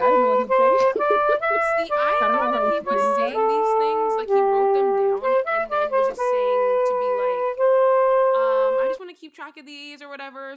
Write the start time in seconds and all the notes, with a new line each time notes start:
0.00 B4
0.48 C5
0.97 D5
1.39 E5
1.88 D5
2.83 C#5
3.32 A4
4.25 G4
5.21 C5
5.44 E5
5.68 D5
5.89 C5
6.17 B4
7.57 C5